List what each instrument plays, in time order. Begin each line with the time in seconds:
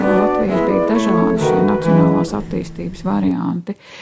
0.00 double bass B3, horn D4, saxophone F#4, flute D5
0.46 double bass G#3, horn B3, saxophone E4, flute E5
0.68 flute D5
0.92 double bass A3, horn A3, flute C#5
1.38 double bass D#3, saxophone F#4, flute B4
1.83 double bass E3, horn G#3, saxophone E4